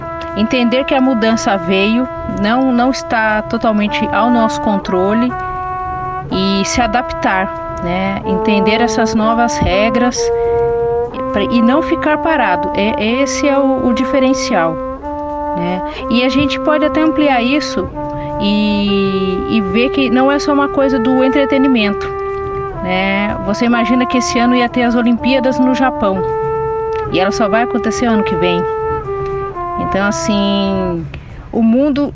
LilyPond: \new Staff \with { instrumentName = "trombone" } { \time 4/4 \tempo 4 = 62 e'1 | d'4 e'8 fis'4 e'4.~ | e'8 a4 d'8 c'8 ais4 c'8~ | c'8 d'4 c'2 d'8~ |
d'8 c'2 d'4 g'8~ | g'4. a'4 g'4 e'8~ | e'8 f'4 e'8 d'4 a'4 | g'4 a'4 g'8 f'8 e'4 | }